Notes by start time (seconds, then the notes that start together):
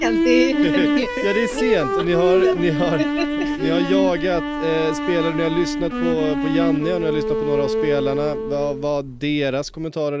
0.00 E4
0.51 D4
1.02 B4
1.55 A4
1.79 G4
2.09 F#4
2.56 D4
3.59 C#4
4.14 D4
5.90 B3
6.16 C#4
6.80 A3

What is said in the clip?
sent. Det är... ja, det är sent och ni har, ni har, ni har jagat eh, spelare, ni har lyssnat på, på Janne och ni har lyssnat på några av spelarna. Vad var deras kommentarer